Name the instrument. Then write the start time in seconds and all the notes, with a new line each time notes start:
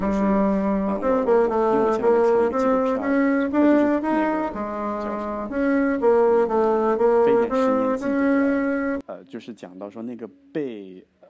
bassoon
0.00 G3
1.01 C4
1.25 A#3
1.49 A3
2.01 A#3
2.51 C4
2.99 C#4
3.52 D4
4.02 D#4
4.54 G#3
5.49 C#4
6.00 A#3
6.47 A3
6.97 A#3
7.48 C4
7.99 C#4